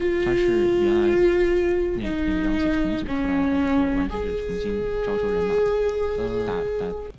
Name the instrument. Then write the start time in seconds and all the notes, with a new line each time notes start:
viola
0.00 F4
2.02 D#4
3.07 C#4
4.09 G#4